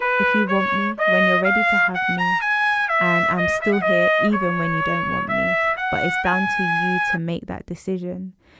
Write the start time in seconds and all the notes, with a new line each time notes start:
0.00 B4
0.47 C#5
0.98 D#5
1.44 F5
1.94 F#5
2.18 A#5
2.41 G#5
2.88 E5
3.36 D#5
3.61 E5
3.72 F#5
3.81 D#5
4.32 C#5
5.28 E5
5.76 F#5
6.24 G#5